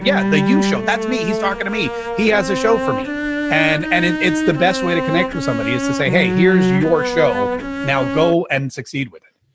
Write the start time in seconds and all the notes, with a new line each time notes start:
0.00 G3
0.76 A3
1.52 A#3
2.29 C4
3.05 D4
3.81 D#4
4.55 C4
5.32 C#4
6.06 F#3
6.83 B3
7.61 C#4